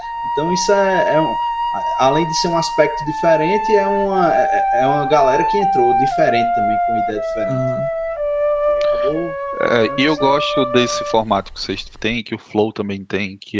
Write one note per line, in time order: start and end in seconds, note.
0.00 3.04 A#5
3.04 4.06 A5
4.08 5.10 G5
5.10 5.60 A5
5.60 6.10 G5
6.10 7.12 F5
7.14 8.15 E5
8.15 9.14 D5
9.14 10.16 C#5
10.16 11.18 D5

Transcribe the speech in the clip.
Então isso é, é um, além de ser um aspecto diferente, é uma, é, é uma galera que entrou diferente também, com ideia diferente. Uhum. E acabou. É, e eu gosto desse formato que vocês têm, que o Flow também tem, que